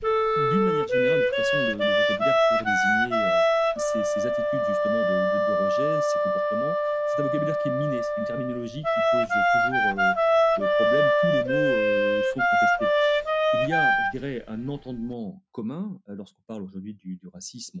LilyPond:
\new Staff \with { instrumentName = "clarinet" } { \time 4/4 \tempo 4 = 136 a'2 b'4 cis''4 | d''4 e''4 fis''4 e''4~ | e''8 d''2.~ d''8~ | d''1~ |
d''1 | e''4 f''4 g''8 f''8 e''4 | d''2 c''2 | f''4 d''4 dis''4 g''4 | }